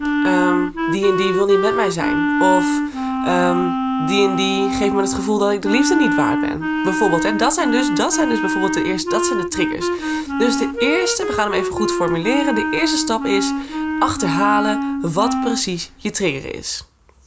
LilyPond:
\new Staff \with { instrumentName = "clarinet" } { \time 4/4 \tempo 4 = 123 d'4. e'8 fis'4 g'4 | d'2 c'2~ | c'2.~ c'8 d'8~ | d'4. dis'2 d'8~ |
d'8 dis'2 f'4 dis'8 | f'8 dis'8 cis'4 ais'4 gis'8 fis'8 | f'4 dis'2 cis'4 | dis'4 cis'2 c'4 | }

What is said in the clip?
um, die en die wil niet met mij zijn. Of um, die en die geeft me het gevoel dat ik de liefde niet waard ben. Bijvoorbeeld, hè? Dat, zijn dus, dat zijn dus bijvoorbeeld de eerste, dat zijn de triggers. Dus de eerste, we gaan hem even goed formuleren. De eerste stap is achterhalen wat precies je trigger is.